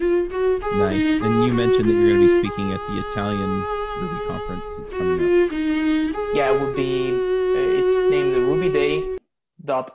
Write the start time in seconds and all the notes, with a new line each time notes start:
0.00 F4
0.30 F#4
0.61 G#4
0.90 D#4
1.20 G#4
1.52 F#4
1.83 F4
2.44 G#4
4.91 F#4
5.18 F4
5.50 D#4
6.13 G#4
6.73 F#4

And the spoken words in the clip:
Nice. And you mentioned that you're going to be speaking at the Italian Ruby conference that's coming up. Yeah, it would be it's named rubyday.it.